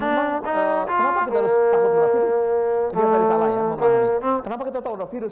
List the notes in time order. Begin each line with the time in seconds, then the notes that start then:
0.00 D4
0.45 D#4
0.87 F4
1.29 A#3
2.93 A3
3.80 A#3
4.21 C4